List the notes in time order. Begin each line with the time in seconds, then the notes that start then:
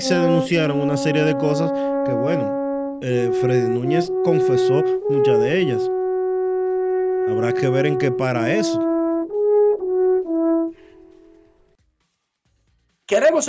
0.00 C4
0.53 C#4
3.08 F#4
3.82 F4
4.04 F#4
5.01 G#4
5.49 F#4
8.31 E4
9.29 G#4
9.79 F#4
10.24 E4